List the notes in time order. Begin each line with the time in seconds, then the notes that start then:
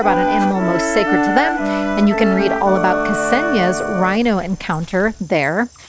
0.00 B3 D4 B4 G5
0.53 C#4 E4 A4 E5
1.03 D4 F#5
1.55 G3 B4 E5
2.09 A3 C#4 A4
2.38 G4
2.61 D3 A3 F#4 D5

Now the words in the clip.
about an animal most sacred to them. And you can read all about Ksenia's rhino encounter there